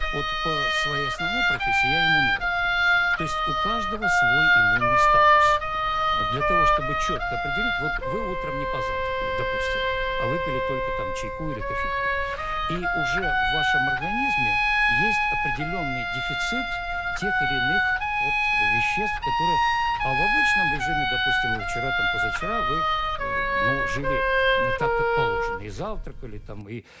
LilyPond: \new Staff \with { instrumentName = "oboe" } { \time 4/4 \tempo 4 = 75 dis''4. f''8 g''4 f''4 | dis''4 f''4 d''4 dis''4 | d''8 dis''8 f''4 c''2~ | c''2~ c''8 cis''4 dis''8 |
f''8 fis''4 gis''2 f''8~ | f''4. fis''4 gis''4. | ais''4 gis''4 fis''4 f''4 | dis''4 cis''4 c''4 ais'4 | }